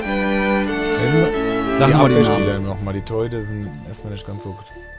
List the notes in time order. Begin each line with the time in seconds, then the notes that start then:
0.00 G3 D4 B4 G5
0.67 A3 A4 F#5
1.33 A2 C#4 E5
1.64 G4
1.95 D3 A3 F#4 D5